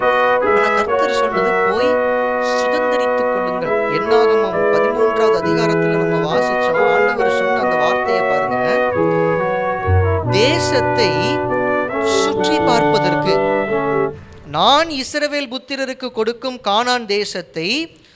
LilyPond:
<<
  \new Staff \with { instrumentName = "trumpet" } { \time 4/4 \tempo 4 = 136 dis''4 e''4 cis''4 e''4 | dis''1~ | dis''16 e''4 cis''4 d''4 cis''8.~ | cis''16 b'2 dis''4 f''8.~ |
f''16 fis''4 dis''4 e''4 dis''8.~ | dis''16 cis''2. b'8.~ | b'2 d''4 e''4 | fis''2 e''2 | }
  \new Staff \with { instrumentName = "horn" } { \time 4/4 b'2 cis''4 ais'4 | b'1~ | b'4~ b'16 a'4 b'4 a'8.~ | a'16 gis'2 b'4.~ b'16~ |
b'16 cis''4 b'4 cis''4 b'8.~ | b'2~ b'16 ais'4 fis'8.~ | fis'2. a'4~ | a'4. b'16 cis''16 b'4 a'8 g'8 | }
  \new Staff \with { instrumentName = "trombone" } { \time 4/4 fis'4 gis'4 fis'2~ | fis'1~ | fis'16 e'2.~ e'8.~ | e'2~ e'16 fis'4 gis'8.~ |
gis'16 fis'2.~ fis'8.~ | fis'16 gis'4 fis'4. e'8 d'8.~ | d'2. cis'4 | d'2. cis'4 | }
  \new Staff \with { instrumentName = "tuba" } { \time 4/4 b4 gis4 ais4 fis4 | b1~ | b16 gis4 a4 gis4 a8.~ | a16 e2 b4 ais8 gis16~ |
gis16 ais4 b4 ais4 b8.~ | b16 e4 fis4 fis,4 b,8.~ | b,2 b4 a8 g8 | fis8 e8 d4 g4 a4 | }
>>